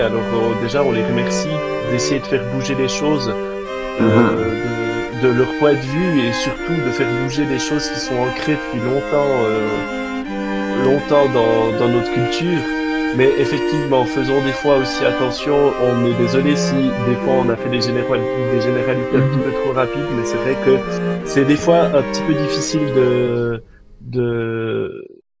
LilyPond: <<
  \new Staff \with { instrumentName = "violin" } { \time 4/4 \tempo 4 = 82 d''1~ | d''4 dis''4 f''4 g''4 | gis''4 f''4 g''2 | f''2 g''2 |
f''4 g''4 ais''4 g''4~ | g''4 dis''4 d''2 | c''2. d''4~ | d''4 dis''4 cis''4 c''4 | }
  \new Staff \with { instrumentName = "violin" } { \time 4/4 b'4 a'8 b'8 c''4 b'4~ | b'4 c''4 ais'2 | c''4 ais'2 c''4~ | c''2 b'4 c''4~ |
c''8 ais'2. c''8 | d''4 c''2 b'4 | g'2~ g'8 a'8 ais'4~ | ais'8 gis'8 g'8 gis'8 ais'8 g'8 gis'4 | }
  \new Staff \with { instrumentName = "viola" } { \time 4/4 g'4 a'4 g'8 fis'8 g'4~ | g'2 f'4 dis'4~ | dis'4 f'4 dis'2~ | dis'4 d'8 c'8 d'4 dis'4 |
f'4 dis'4 f'4 dis'4 | d'4 g'4 gis'4 g'8 f'8 | dis'2. f'4 | ais2 dis'2 | }
  \new Staff \with { instrumentName = "cello" } { \time 4/4 g4 fis4 d4 g4~ | g4 c'4 d'4 dis'4 | c'4 d'4 dis'8 d'8 c'8 ais8 | gis2 g4 c'4 |
d'4 dis'4 d'4 dis'4 | b4 c'4 f4 g4 | c2 c'4 ais8 gis8 | g8 f8 dis8 f8 g8 dis8 gis4 | }
>>